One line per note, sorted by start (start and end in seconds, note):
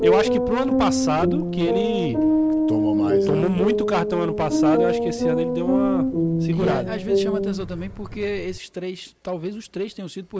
0.00 0.23 A3
0.23 0.68 B3
0.68 1.15 C4
1.20 1.66 F3
1.66 2.13 A#3
2.13 3.08 D#4
3.08 3.55 G3
3.56 4.49 G#3
4.49 4.72 D#4
4.72 5.18 A#3
5.18 5.65 B3
5.65 6.12 C4
6.12 6.59 E3
6.62 7.07 F#3
7.07 7.55 G3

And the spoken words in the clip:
Eu acho que pro ano passado, que ele Tomou mais, tomou né? muito cartão ano passado, eu acho que esse ano ele deu uma E segurada. é, às vezes chama atenção também porque esses três, talvez os três tenham sido por